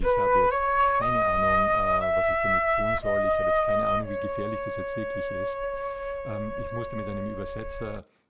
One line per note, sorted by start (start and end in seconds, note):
0.03 0.50 B4
0.50 1.00 C#5
1.00 2.00 D#5
2.00 3.00 E5
3.02 4.01 D#5
4.01 8.00 C#5